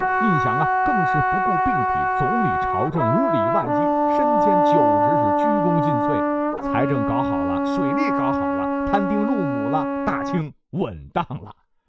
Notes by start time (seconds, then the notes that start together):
0.00 F#4
2.96 E4
3.64 D4
6.59 C#4